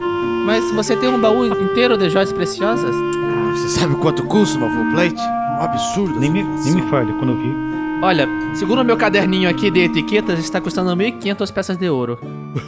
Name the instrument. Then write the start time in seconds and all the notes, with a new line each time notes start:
clarinet
0.00 F4
0.85 G4
2.56 F4
4.31 D#4
5.13 A#3
6.02 D#4